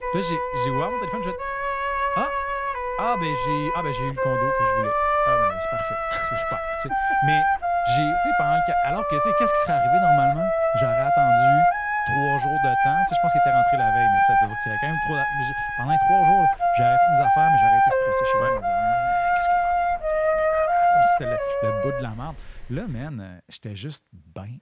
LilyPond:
\new Staff \with { instrumentName = "flute" } { \time 4/4 \tempo 4 = 87 b'2 cis''2 | b'2 c''4 d''4 | e''2 g''4 f''4~ | f''4 d''4 f''4 e''4 |
f''4 gis''4 g''4 f''4 | g''4 gis''2 g''4 | f''4 g''4 c''4 f''4~ | f''4 dis''4 f''8. dis''16 cis''4 | }